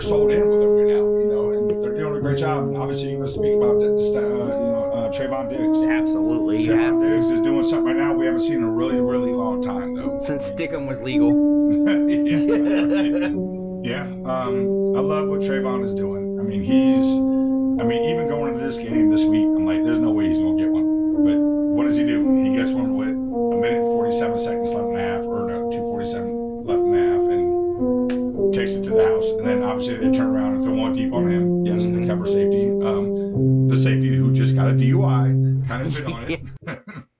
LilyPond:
\new Staff \with { instrumentName = "tuba" } { \time 4/4 \tempo 4 = 54 gis2 cis4 gis4 | cis'4 dis'4 e'2 | b4 cis'4 d'2 | fis4 g2 c'4 |
ais4 dis'2 d'4 | c'4 ais2. | f'4 b8 g8 a8 b8 c'4 | f4 g4 c2 | }